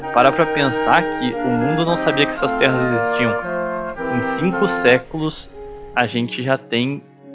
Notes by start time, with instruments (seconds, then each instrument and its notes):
0.00 clarinet D#4, bassoon D#4, oboe A#4, flute G5
0.29 bassoon D#3
1.29 bassoon A#3, clarinet D4, flute F5
1.58 oboe G#4
1.84 bassoon C4, clarinet D#4, oboe G4, flute D#5
2.35 bassoon A3, clarinet C4, oboe F4, flute F5
2.65 flute D#5
2.89 bassoon A#3, clarinet A#3, flute D5
3.41 bassoon F3, clarinet A3, flute C5
3.95 bassoon E3, clarinet C4, oboe G4, flute A#4
4.48 bassoon F3, oboe F4, flute A4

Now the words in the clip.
Parar para pensar que o mundo não sabia que essas terras existiam. Em cinco séculos a gente já tem